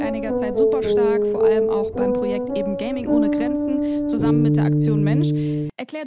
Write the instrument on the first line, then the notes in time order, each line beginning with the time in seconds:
tuba
0.00 C#4
0.28 B3
0.54 A3
0.82 G#3
1.36 A3
1.95 B3
2.48 C#4
3.06 D4
4.19 D3